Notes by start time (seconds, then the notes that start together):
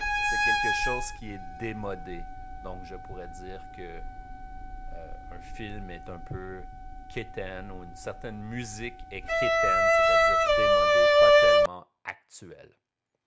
0.00 G#5
1.18 F#5
9.28 E5
10.46 D5